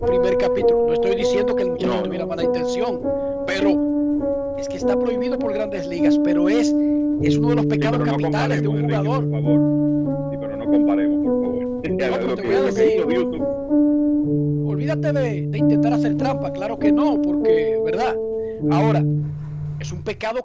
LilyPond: \new Staff \with { instrumentName = "tuba" } { \time 4/4 \tempo 4 = 100 b4 ais4 b4 fis4 | b4 cis'4 d'4 cis'4 | b4 cis'4 d'2 | d2.~ d8. d'16~ |
d'8. cis'4 d'4 b4 fis16~ | fis8. g8 a8 b8 cis'8 d'4 d16~ | d2 d'4 cis'4 | d'4 a2 d4 | }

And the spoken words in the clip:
primer capítulo. No estoy diciendo que el muchacho No, tuviera no. mala intención, pero es que está prohibido por grandes ligas, pero es, es uno de los pecados no capitales de un Enrique, jugador. por favor. Sí, pero no comparemos, por favor. lo, que, lo que hizo Houston, Olvídate de, de intentar hacer trampa, claro que no, porque, ¿verdad? Ahora, es un pecado